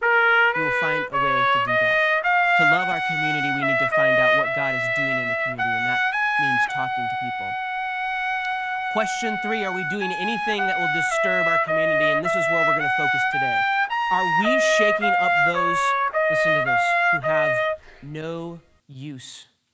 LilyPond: \new Staff \with { instrumentName = "trumpet" } { \time 4/4 \tempo 4 = 108 ais'4 b'4 cis''4 dis''4 | f''4 fis''4. e''8 dis''4 | e''2 fis''4 gis''4 | fis''1~ |
fis''2 gis''4 fis''4 | e''4 dis''4 e''4 fis''4 | g''4 ais''4 dis''4 f''4 | cis''4 dis''4 f''4 dis''4 | }